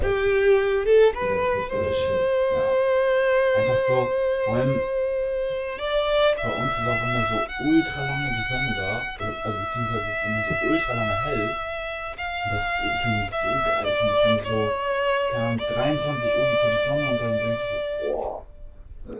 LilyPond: \new Staff \with { instrumentName = "violin" } { \time 4/4 \tempo 4 = 106 g'4. a'8 b'4 c''4~ | c''1~ | c''2~ c''16 d''4 e''8.~ | e''4~ e''16 fis''2~ fis''8.~ |
fis''16 e''2.~ e''8.~ | e''4. f''2 e''8~ | e''8 d''4 cis''2 d''8~ | d''1 | }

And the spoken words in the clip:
Es ist, Es wieder wird wunderschön. ja. Einfach so, vor allem bei uns ist auch immer so ultra lange die Sonne da. Also beziehungsweise es ist immer so ultra lange hell. Und das ist irgendwie so geil, finde ich, wenn du so, keine Ahnung, 23 Uhr geht so die Sonne und dann denkst du so, boah,